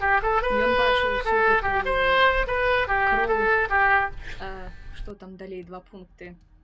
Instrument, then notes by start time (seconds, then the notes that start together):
oboe
0.00 G4
0.22 A4
0.41 B4
1.24 A4
1.62 G4
1.85 C5
2.47 B4
2.87 G4
3.27 A4
3.69 G4